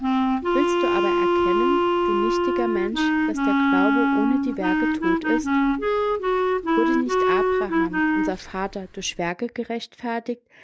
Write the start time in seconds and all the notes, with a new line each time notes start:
0.00 C4
0.42 F4
2.92 D#4
3.33 C#4
4.59 D#4
4.98 E4
5.20 D#4
5.41 C#4
5.78 G#4
6.19 F#4
6.62 E4
7.06 F#4
7.67 E4
7.89 D#4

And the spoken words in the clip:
Willst du aber erkennen, du nichtiger Mensch, dass der Glaube ohne die Werke tot ist? Wurde nicht Abraham, unser Vater, durch Werke gerechtfertigt,